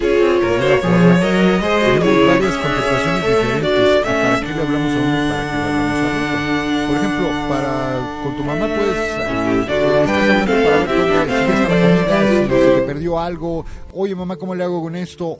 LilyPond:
<<
  \new Staff \with { instrumentName = "violin" } { \time 4/4 \tempo 4 = 149 cis''2. dis''4~ | dis''4 cis''4 e''2~ | e''4 d''4 e''4 fis''4~ | fis''1~ |
fis''1~ | fis''4 e''2. | d''4 g''4 f''4 e''4 | f''8 e''8 d''2 c''4 | }
  \new Staff \with { instrumentName = "violin" } { \time 4/4 gis'4 ais'8 c''8 cis''2 | c''4 gis'4 cis''2~ | cis''4 a'2.~ | a'1~ |
a'1~ | a'2.~ a'8 g'8 | fis'4 b'4 a'4 g'4 | c''2 b'4 g'4 | }
  \new Staff \with { instrumentName = "viola" } { \time 4/4 f'4. fis'8 gis'4 ais'4 | gis'8 fis'8 e'4 gis'2 | a'4 fis'4 cis'4 d'4~ | d'1~ |
d'1~ | d'2. cis'4 | d'2 c'8 d'8 e'8 d'8 | c'4 a'4 g'8 f'8 e'4 | }
  \new Staff \with { instrumentName = "cello" } { \time 4/4 cis'8 c'8 ais4 f4 fis4 | gis4 cis4 cis'8 d'8 cis'4 | a4 d'4 a4 d4~ | d1~ |
d1~ | d4 a2 a,4 | d4 g4 a8 b8 c'8 b8 | a8 g8 f4 g4 c4 | }
>>